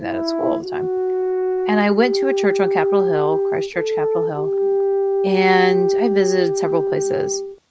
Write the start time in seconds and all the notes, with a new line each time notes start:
0.00 E4
0.61 F#4
1.86 G4
3.74 A4
4.34 G4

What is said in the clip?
that at school all the time. And I went to a church on Capitol Hill, Christ Church, Capitol Hill, and I visited several places.